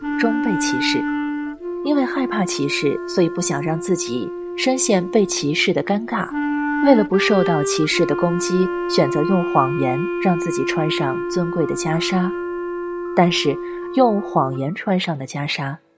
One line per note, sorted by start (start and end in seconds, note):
0.01 1.55 D4
1.55 6.29 F4
6.30 7.09 D4
7.09 7.88 G4
7.90 14.61 F4